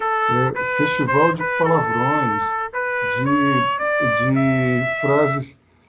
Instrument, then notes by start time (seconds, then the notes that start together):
trumpet
0.00 A4
0.54 B4
1.07 C5
1.39 B4
1.64 A4
2.73 B4
3.25 C#5
3.78 D5
4.35 E5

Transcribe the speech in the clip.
É, festival de palavrões, de, de frases